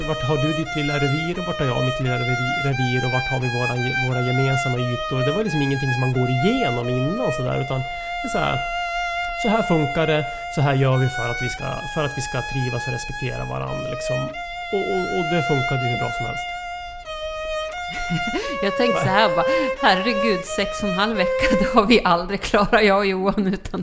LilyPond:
\new Staff \with { instrumentName = "violin" } { \time 4/4 \tempo 4 = 88 dis''4 f''4 dis''4 f''4 | g''4 gis''8 g''8 f''4 dis''4 | gis''4 f''4 dis''4 f''4~ | f''1 |
fis''4 gis''2. | dis''4 f''2.~ | f''4 dis''4 f''4 cis''4 | c''4 cis''4 dis''4 c''4 | }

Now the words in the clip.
Vart har du ditt lilla revir? Och vart har jag mitt lilla revir? Och vart har vi våra, våra gemensamma ytor? Det var liksom ingenting som man går igenom innan sådär utan det är så här, så här funkar det, så här gör vi för att vi ska, för att vi ska trivas och respektera varandra liksom. Och, och, och det funkade ju hur bra som helst. Jag tänkte så här bara, herregud, sex och en halv vecka, det har vi aldrig klarat, jag och Johan utan